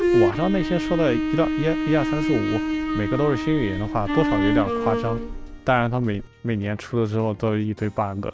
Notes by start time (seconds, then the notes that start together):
0.00 F4
0.34 D#4
4.07 D4
4.65 A#3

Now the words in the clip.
网上那些说的一到一一二三四五，每个都是新语言的话，多少有点夸张。当然，它每每年出了之后都一堆 bug。